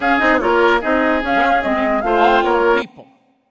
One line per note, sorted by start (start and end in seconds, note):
0.00 0.19 C#4
0.00 0.39 G#4
0.00 0.18 F5
0.18 0.41 C4
0.18 0.39 D#4
0.18 0.39 D#5
0.39 0.83 A#3
0.39 0.80 F4
0.39 0.80 A#4
0.39 0.80 C#5
0.80 1.22 C4
0.80 1.21 D#4
0.80 2.02 G#4
0.80 1.22 D#5
1.21 1.62 C#4
1.21 1.63 C#4
1.21 1.62 F5
1.62 2.03 G#3
1.62 2.02 C4
1.62 2.01 D#5
2.01 2.43 A3
2.01 2.82 F4
2.01 2.44 C5
2.01 2.41 F5
2.42 2.82 A#3
2.42 2.82 A#4
2.42 2.82 C#5